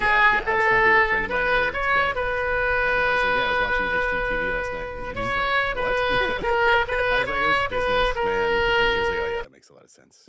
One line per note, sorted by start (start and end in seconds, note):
0.00 0.41 G#4
0.45 1.29 A4
1.29 1.71 B4
1.73 2.15 C#5
2.15 5.15 B4
5.15 5.75 C#5
5.75 6.39 B4
6.42 6.85 A#4
6.87 7.26 B4
7.26 7.69 C#5
7.71 8.14 B4
8.15 9.43 A#4